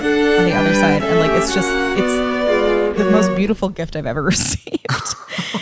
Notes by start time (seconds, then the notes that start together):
0.00 D4 A4 F#5
0.48 G3 B4 G5
0.98 A3 C#4 A4 E5
1.24 G4
1.47 A#3 F#4 F#5
1.95 B3 D5
2.46 G#3 F4
2.94 F#3 A#3 F#4 C#5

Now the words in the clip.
on the other side. And like it's just it's the most beautiful gift i've ever received